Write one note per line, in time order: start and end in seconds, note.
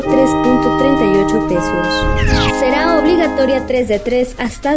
0.00 1.51 D#3
0.00 2.22 D#4
0.00 1.48 G4
0.00 1.49 D#5
1.50 3.74 G#3
1.50 2.24 G#4
1.50 2.26 C5
2.22 3.70 C4
2.22 3.74 D#4
2.22 3.74 G#4